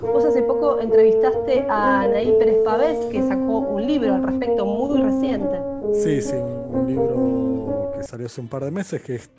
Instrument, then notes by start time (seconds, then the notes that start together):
tuba
0.02 A#3
0.88 A3
1.33 A#3
1.55 C#4
1.82 C4
2.01 A#3
2.24 A3
2.69 A#3
3.14 C4
3.59 C#4
4.02 C4
4.44 A#3
4.91 C4
5.40 C#4
5.82 G#3
6.24 C#4
6.72 C4
6.95 A#3
7.15 C4
7.66 C#4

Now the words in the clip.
Vos hace poco entrevistaste a Anaí Pérez Pavés, que sacó un libro al respecto muy reciente. Sí, sí, un, libro que salió hace un par de meses, que